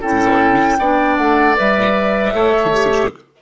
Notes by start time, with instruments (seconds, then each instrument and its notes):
0.00 bassoon C#4, clarinet E4, oboe A4, flute G5
0.78 bassoon B3, clarinet D4, oboe D5
1.17 bassoon A3, flute F#5
1.55 bassoon G3, clarinet B4, flute E5
2.32 bassoon A3, clarinet A4, oboe C#5
2.72 clarinet G4